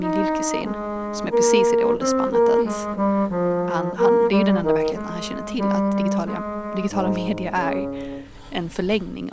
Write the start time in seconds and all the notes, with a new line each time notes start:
0.00 D#4
0.64 G#3
1.30 A#3
2.00 C4
2.31 A#3
2.64 G#3
2.96 G3
3.29 F3
3.97 A#3
4.29 G3
4.62 D#3
4.93 G#3
5.57 G3
6.26 G#3
6.90 G#2
7.55 C#3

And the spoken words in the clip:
min lillkusin som är precis i det åldersspannet att Mm. Han, han, det är ju den enda verkligheten han känner till att digitala, digitala medier är en förlängning